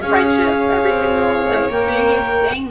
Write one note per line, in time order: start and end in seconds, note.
0.00 0.84 C#4
0.00 1.70 G#4
0.00 2.54 C#5
0.00 1.69 F5
0.84 1.68 C4
1.69 2.53 A#3
1.69 2.54 A#4
1.69 2.54 G5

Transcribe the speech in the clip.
friendship, every single The like biggest thing